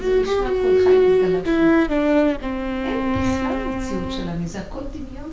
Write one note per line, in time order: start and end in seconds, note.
0.00 0.24 F#4
0.25 0.45 G4
0.45 1.41 F#4
1.45 1.89 E4
1.89 2.36 D4
2.41 4.32 C4